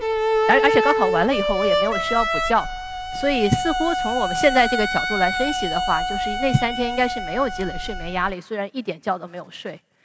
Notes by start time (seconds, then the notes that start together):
0.00 A4
1.30 D5
1.91 E5
2.54 F#5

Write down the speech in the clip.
而而且高考完了以后，我也没有需要补觉，所以似乎从我们现在这个角度来分析的话，就是那三天应该是没有积累睡眠压力，虽然一点觉都没有睡。